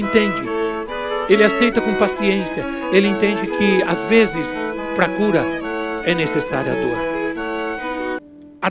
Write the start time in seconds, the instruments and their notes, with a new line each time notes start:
0.00 bassoon G#3, viola E4, violin B4, trumpet E5
0.43 bassoon A3, violin A4, trumpet C#5
0.85 bassoon B3, viola G#4, trumpet B4, violin D5
1.09 trumpet A4
1.28 bassoon C#4, viola A4, violin C#5, trumpet E5
1.71 bassoon D#4, viola F#4, violin B4, trumpet F#5
2.12 bassoon E4, viola E4, trumpet G#5
2.37 bassoon D#4
2.57 bassoon C#4, violin C#5
2.79 bassoon B3
3.02 bassoon A3, trumpet F#5
3.24 trumpet G#5
3.34 trumpet A5
3.44 bassoon B3, violin G#4, trumpet G#5
3.87 bassoon A3, violin C#5, trumpet F#5
4.32 bassoon B3, viola D#4, violin B4
4.53 bassoon A3
4.72 bassoon G#3, viola E4, trumpet G#5
4.97 bassoon F#3
5.18 bassoon E3
5.39 violin C#5
5.50 violin D#5
5.60 bassoon A3, violin C#5, trumpet F#5
6.01 bassoon B3, viola D#4, violin B4
6.21 bassoon A3
6.49 bassoon G#3, viola E4, trumpet G#5
6.68 bassoon F#3, violin A4
6.92 bassoon E3, violin B4
7.13 violin G#4
7.34 bassoon A3, violin C#5, trumpet F#5
7.77 bassoon B3, viola D#4, violin B4
7.99 violin F#4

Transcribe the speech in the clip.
entende. Ele aceita com paciência. Ele entende que às vezes para cura é necessária a dor. A